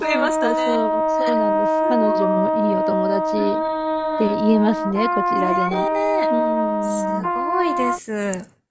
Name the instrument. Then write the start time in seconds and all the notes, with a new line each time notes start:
trombone
0.00 D#4
4.95 F4
5.72 D#4
7.23 F4